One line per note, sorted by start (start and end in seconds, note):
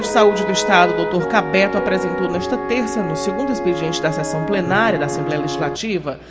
0.00 1.16 G#3
0.00 1.18 D#4
0.00 1.13 G#4
0.00 1.15 B4
1.13 1.74 A#3
1.13 5.76 C#4
1.13 3.44 F#4
1.19 2.32 A#4
1.75 2.33 B3
2.32 4.64 C#4
2.32 5.76 G#4
3.50 4.08 F4
4.09 4.63 D#4
4.63 5.76 C#3
4.63 5.76 F4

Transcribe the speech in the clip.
de Saúde do Estado, Dr. Cabeto, apresentou nesta terça, no segundo expediente da sessão plenária da Assembleia Legislativa,